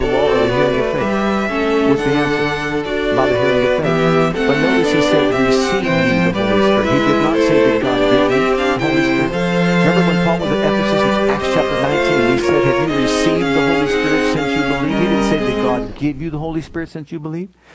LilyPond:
<<
  \new Staff \with { instrumentName = "violin" } { \time 4/4 \tempo 4 = 121 d''2 e''2 | fis''4.~ fis''16 d''2 e''16~ | e''8. fis''4 d''4 e''8 fis''8 g''16~ | g''8. d''4 e''4 c''4 d''16~ |
d''8. e''8 f''8 g''4 f''4~ f''16~ | f''4 d''2 dis''4 | f''4 cis''4 dis''4 f''4 | fis''4 f''4 dis''2 | }
  \new Staff \with { instrumentName = "violin" } { \time 4/4 a'4 b'2 a'4~ | a'2~ a'8. b'4 g'16~ | g'8. a'4. g'4. c''16~ | c''8. b'2 a'4 g'16~ |
g'4.~ g'16 c''2~ c''16~ | c''4 b'2 c''4~ | c''4 ais'4 gis'2~ | gis'2 ais'4 gis'4 | }
  \new Staff \with { instrumentName = "viola" } { \time 4/4 fis'2 g'4 cis'4 | d'4.~ d'16 fis'2 b16~ | b8. c'4 d'4 c'4~ c'16~ | c'8. g'4 e'2 d'16~ |
d'8. c'8 d'8 e'4 a'4~ a'16~ | a'4 g'2. | f'2 dis'4 cis'4 | dis'4 cis'2 c'4 | }
  \new Staff \with { instrumentName = "cello" } { \time 4/4 d'8 c'8 b8 a8 g4 a4 | d4.~ d16 d'4 b4 e16~ | e8. a4 b4 c'4 e16~ | e16 f8 g4 gis4 a4 b16~ |
b8. c'4 c4 f4~ f16~ | f4 g2 c'8 ais8 | a4 ais4 c'4 cis'4 | c'4 cis'4 g4 gis4 | }
>>